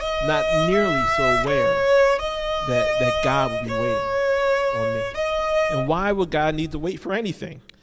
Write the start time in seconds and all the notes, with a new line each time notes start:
0.00 D#5
0.73 E5
1.47 C#5
2.19 D#5
3.68 C#5
5.14 D#5